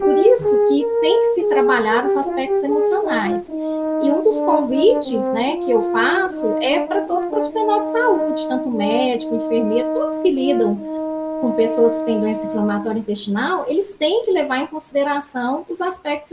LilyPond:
\new Staff \with { instrumentName = "horn" } { \time 4/4 \tempo 4 = 148 g'4 gis'4 ais'4. gis'8~ | gis'8 ais'8 g'8 f'8 g'8 gis'4 dis'8 | f'8 dis'2 d'4 dis'8 | d'8 c'4 f'2 dis'8~ |
dis'8 d'8 dis'8 f'8 d'8 dis'4.~ | dis'4. d'4 dis'4.~ | dis'4. f'4 dis'4.~ | dis'1 | }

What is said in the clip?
Por isso que tem que se trabalhar os aspectos emocionais. E um dos convites né, que eu faço é para todo profissional de saúde, tanto médico, enfermeiro, todos que lidam com pessoas que têm doença inflamatória intestinal, eles têm que levar em consideração os aspectos